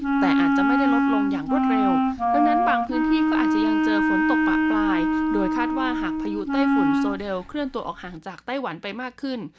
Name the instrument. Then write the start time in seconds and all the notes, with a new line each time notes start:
clarinet
0.00 C#4
1.44 C4
2.15 A#3
2.88 D#4
6.44 C#4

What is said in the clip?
แต่อาจจะไม่ได้ลดลงอย่างรวดเร็วดังนั้นบางพื้นที่ก็อาจจะยังเจอฝนตกปะปลายโดยคาดว่าหากพายุไต้ฝุ่นโซเดล เคลื่อนตัวออกห่างจากไต้หวันไปมากขึ้น